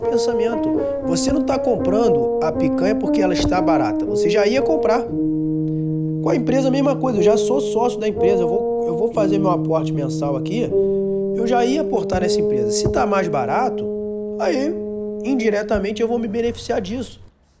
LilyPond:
\new Staff \with { instrumentName = "tuba" } { \time 4/4 \tempo 4 = 118 ais4 dis'8 cis'8 c'4 cis'8 c'8 | ais4 c'4 d'4 dis'4 | gis4 ais4 dis2~ | dis2 gis2 |
ais2 dis2~ | dis4 g2. | gis1~ | gis1 | }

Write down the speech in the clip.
pensamento. Você não está comprando a picanha porque ela está barata, você já ia comprar. Com a empresa a mesma coisa, eu já sou sócio da empresa, eu vou, eu vou fazer meu aporte mensal aqui, eu já ia aportar nessa empresa. Se está mais barato, aí indiretamente eu vou me beneficiar disso,